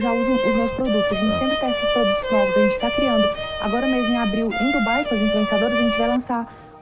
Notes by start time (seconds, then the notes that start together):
0.00 C5
0.85 D5
1.12 D#5
1.67 D5
2.22 C5
2.80 D5
3.34 D#5
4.50 F5
5.04 D5